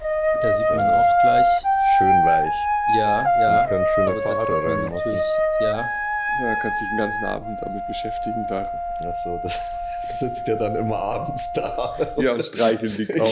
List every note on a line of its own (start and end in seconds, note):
0.00 0.77 D#5
0.77 1.59 F5
1.63 2.43 G5
2.43 3.25 G#5
3.25 3.66 F5
3.67 4.07 D#5
4.07 4.89 C#5
4.91 5.73 D#5
5.73 7.35 G#5
7.35 12.27 F5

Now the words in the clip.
Da sieht man Ja. auch gleich. Schön weich. Ja, ja. Man kann schöne man reinmachen. natürlich- Ja, Ja, kannst dich den ganzen Abend damit beschäftigen. Da. Achso, das sitzt ja dann immer abends da. Ja, und streicheln die Couch.